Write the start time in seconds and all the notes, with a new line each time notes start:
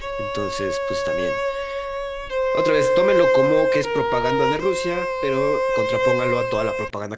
0.00 C#5
2.29 C5
3.83 A#4
4.59 C5